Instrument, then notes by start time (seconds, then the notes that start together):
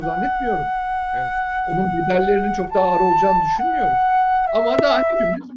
flute
0.00 F#5
2.69 A5
3.57 F#5
4.47 E5